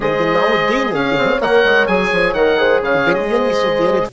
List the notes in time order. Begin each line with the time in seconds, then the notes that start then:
0.00 G#3 G#4 C5 D#5
0.93 C#4 C#5 F5
1.17 C4
1.40 A#3 A#4 F#5
1.64 G#3
1.86 F#3 G#4 G#5
2.12 F3
2.33 D#3 A#4 F#5
2.58 G#4 C5
2.81 C#3 C#5 F5
3.14 G#3 D#5
3.29 C5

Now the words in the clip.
denn genau denen gehört das Reich Gottes. Und wenn ihr nicht so werdet